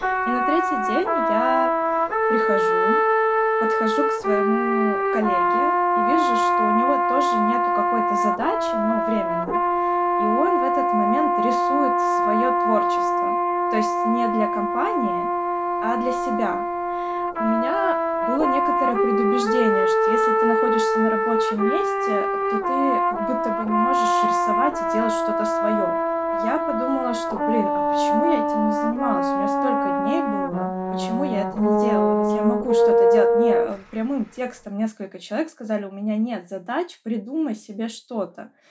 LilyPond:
\new Staff \with { instrumentName = "trombone" } { \time 4/4 \tempo 4 = 57 fis'4 e'4 a'2 | g'4 f'2. | e'4 f'2.~ | f'1~ |
f'8 e'4 f'8 g'8 a'4.~ | a'8 g'4 f'8 e'8 f'4 e'8~ | e'2 d'4. cis'8~ | cis'4 fis4 gis4 ais4 | }